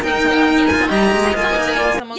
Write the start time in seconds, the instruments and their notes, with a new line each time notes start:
0.00 cello D#4, saxophone A#4, violin G5
0.66 violin G#5
0.72 cello F4
0.88 cello G3 G4, saxophone D#5, violin A#5
1.12 cello G#3
1.33 cello A#3 F4, violin G#5
1.56 cello D#4
1.75 cello F4, saxophone D5